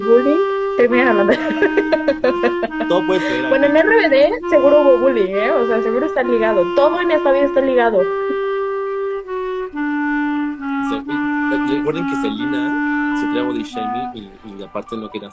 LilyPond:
\new Staff \with { instrumentName = "clarinet" } { \time 4/4 \tempo 4 = 136 g'2 f'4 dis'4~ | dis'4 f'4 dis'2~ | dis'2 f'2 | g'2 f'2~ |
f'2 g'2~ | g'4 fis'4 d'2 | cis'4 d'2 cis'4 | d'2. b4 | }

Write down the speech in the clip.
bullying. Terminan hablando. Todo puede ser. Bueno, en RBD seguro hubo bullying, ¿eh? O sea, seguro está ligado. Todo en esta vida está ligado. recuerden que Selina se trae body shaming y, y aparte no queda